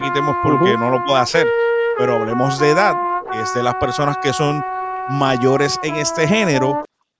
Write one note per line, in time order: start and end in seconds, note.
0.00 1.29 F4
1.33 1.96 A#4
1.96 2.28 G#4
2.29 2.58 F#4
2.58 3.23 F4
3.28 5.87 F#4
5.87 6.52 E4
6.52 6.84 D4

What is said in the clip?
quitemos porque no lo puede hacer, pero hablemos de edad, es de las personas que son mayores en este género,